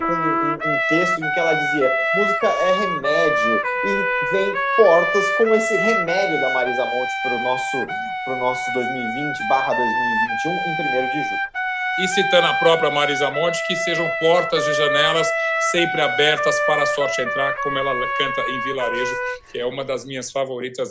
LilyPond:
\new Staff \with { instrumentName = "trumpet" } { \time 4/4 \tempo 4 = 99 e'4 e''4 fis''4 e''4 | cis''4 d''4 b'4. cis''8 | d''4 e''4 fis''4 g''4~ | g''4 fis''2~ fis''8 g''8 |
a''4 g''2 fis''4 | g''4 fis''4 e''2 | d''4 e''4 fis''4 d''4 | e''8 d''8 cis''2 b'4 | }